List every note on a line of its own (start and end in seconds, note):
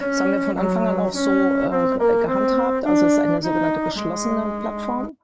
0.00 0.55 C#4
0.55 1.12 F#3
1.13 1.70 C#4
1.70 1.98 C4
1.98 2.26 A#3
2.26 2.83 C4
2.84 3.40 D4
3.42 3.95 D#4
3.95 5.08 G#3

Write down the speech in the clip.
Das haben wir von Anfang an auch so äh, gehandhabt. Also es ist eine sogenannte geschlossene Plattform.